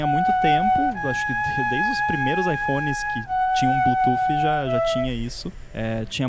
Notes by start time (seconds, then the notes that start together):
0.00 F#5
0.94 G#5
3.25 F#5
4.63 E5